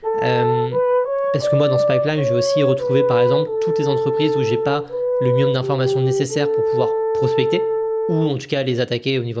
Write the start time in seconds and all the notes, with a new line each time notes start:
0.02 A4
0.71 B4
1.04 C#5
1.40 D5
2.13 C#5
2.78 B4
3.46 A4
4.89 B4
5.59 G4
6.28 A4